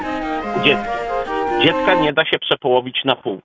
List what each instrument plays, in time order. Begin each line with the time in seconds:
0.00 cello C4, viola D#4, saxophone D#5, flute G#5
0.21 cello A#3, flute G5
0.41 cello G#3, viola C5, flute F5
0.85 cello A#3, viola A#4, saxophone D5
1.06 viola G#4, saxophone C5
1.24 cello D#4, viola G4, saxophone A#4, flute G5
1.47 cello D4, viola F4
1.68 cello C4, viola D#4, saxophone C5, flute A5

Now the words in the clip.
dzieckiem. Dziecka nie da się przepołowić na pół.